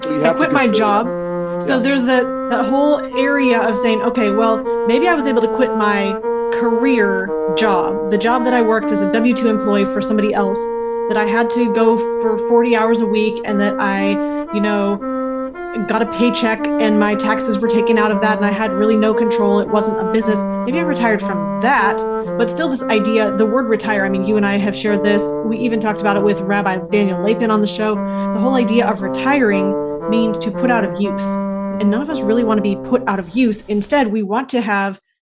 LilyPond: \new Staff \with { instrumentName = "bassoon" } { \time 4/4 \tempo 4 = 58 c'4 f4 c'4 b4 | c'8 ais8 a4 ais4 dis4 | dis'8 d'8 c'4 ais2~ | ais4 c'8 d'8 e'8 c'8 f'8 e'8 |
d'8 c'8 ais8 g8 c'8 ais8 a8 g8 | f8 g8 a8 f8 c'4 c4 | d4 e4 f4 g4 | c8 d8 e8 f8 g4 c4 | }